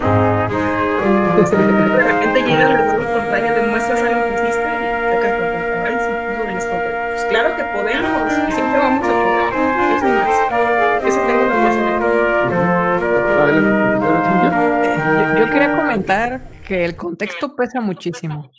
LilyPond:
<<
  \new Staff \with { instrumentName = "flute" } { \time 4/4 \tempo 4 = 120 gis'4 c''4 d''4 dis''4 | f''8 g''16 gis''16 g''4 f''2~ | f''1~ | f''1 |
g''4 a''4 ais''4 gis''4 | g''4 f''4 dis''4 f''8 dis''8 | d''4 c''4 d''4 dis''4 | f''2 g''2 | }
  \new Staff \with { instrumentName = "trumpet" } { \time 4/4 dis'4 gis'2 ais'4 | c''4 ais'2.~ | ais'1~ | ais'1~ |
ais'4 c''4 d''4 c''4 | ais'8 c''8 d''4 c''2 | ais'4 a'4 ais'2 | c''4 ais'2. | }
  \new Staff \with { instrumentName = "saxophone" } { \time 4/4 c'4 dis'4 f'4 dis'4~ | dis'2 d'2~ | d'1~ | d'1 |
dis'2 f'4 dis'8 f'8 | g'8 a'8 ais'8 gis'8 g'4 f'4~ | f'2. dis'4~ | dis'4 d'4 dis'4 d'4 | }
  \new Staff \with { instrumentName = "double bass" } { \time 4/4 gis,4 gis4 g8 f8 g4 | gis4 dis4 ais2~ | ais1~ | ais1 |
dis'8 d'8 c'4 ais4 c'8 d'8 | dis'4 ais4 c'8 ais8 a4 | ais4 f4 ais8 gis8 g4 | gis8 f8 ais4 dis2 | }
>>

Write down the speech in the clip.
de repente llegan, les da lo contrario, les muestras algo que hiciste y se quedan con que, ay, sí pudo, y es porque, pues claro que podemos, y siempre vamos a poder, eso y más. Eso tengo la procedura. Adelante, profesora Cintia. Eh, yo, quería comentar que el contexto pesa muchísimo.